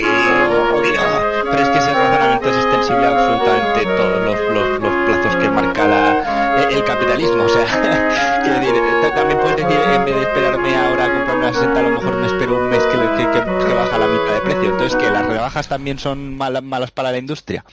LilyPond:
<<
  \new Staff \with { instrumentName = "flute" } { \time 4/4 \tempo 4 = 125 cis''2 dis''4 f''4 | g''4 gis''4 f''4 fis''8 f''8 | dis''2 cis''2 | fis''4 f''4 dis''4 cis''4 |
dis''4 f''8 fis''8 gis''4 fis''4 | f''4 dis''4 cis''2~ | cis''2 dis''4 e''4 | dis''4 cis''2 b'4 | }
  \new Staff \with { instrumentName = "oboe" } { \time 4/4 gis'4 ais'8 cis''4 c''8 cis''4~ | cis''4 dis''4 cis''2~ | cis''4 c''4 gis'4. ais'8 | c''4 cis''4 c''4 ais'4 |
gis'2 cis''4. c''8 | cis''4 c''4 gis'2 | fis'8 gis'8 ais'4 b'4. ais'8 | b'2~ b'8 ais'8 fis'4 | }
  \new Staff \with { instrumentName = "clarinet" } { \time 4/4 f'2 gis'2 | ais'4 gis'2 fis'8 gis'8 | ais'4 gis'8 fis'8 f'4 cis'4 | dis'4 gis8 gis'4 fis'8 f'4 |
dis'4 cis'8 dis'8 f'4 fis'4 | gis'4. fis'8 f'4. dis'8 | cis'4 fis'2 e'4 | fis'4 gis'4 fis'8. e'16 dis'4 | }
  \new Staff \with { instrumentName = "bassoon" } { \time 4/4 cis'8 c'8 ais4 gis4 cis'4 | c'8 ais8 c'4 cis'8 c'8 ais8 gis8 | fis4 gis4 cis4 f4 | dis4 cis4 gis4 ais4 |
c'4 cis'4 ais4 dis4 | f8 fis8 gis4 cis4 cis'8 b8 | ais4 fis4 b8 ais8 gis4 | fis4 e4 fis4 b,4 | }
>>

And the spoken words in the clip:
pero es que ese razonamiento es extensible a absolutamente todos los, los, plazos que marca la, e, el capitalismo. O sea, decir, eh, también puedes decir, en vez de esperarme ahora a comprarme la 60, a lo mejor me espero un mes que, que, que, baja la mitad de precio. Entonces, que las rebajas también son malas, malas para la industria.